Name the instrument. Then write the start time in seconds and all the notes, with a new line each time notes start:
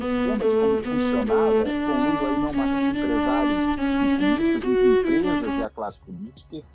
viola
0.00 B3
0.40 A3
0.84 B3
1.27 A3
1.65 D4
2.53 C#4
2.94 D4
3.77 C#4
4.19 D4
4.38 E4
4.62 F#4
5.04 E4
5.23 D4
5.44 C#4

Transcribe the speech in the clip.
esquema de como funcionava conluio aí não mais entre empresários e políticos, entre empresas e a classe política.